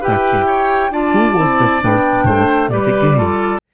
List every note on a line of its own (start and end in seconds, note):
0.00 0.90 E4
0.00 0.91 G4
0.00 0.45 B4
0.00 0.92 G5
0.46 0.91 C#5
0.90 1.35 D4
0.90 1.36 F4
0.90 2.24 D5
0.90 1.81 A5
1.37 1.83 C4
1.37 1.79 E4
1.79 2.26 B3
1.79 2.69 D4
1.79 2.69 G5
2.24 2.71 A3
2.24 2.69 C5
2.69 3.59 G3
2.69 3.14 G4
2.69 3.16 B4
2.69 3.59 D5
3.15 3.59 F4
3.15 3.59 A4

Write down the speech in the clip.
takie. Who was the first boss in the game?